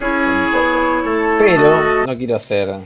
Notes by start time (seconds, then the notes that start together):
0.00 C#4 E4 G#4 C#5
0.51 B3
1.04 A3 A4
1.53 F#4 D#5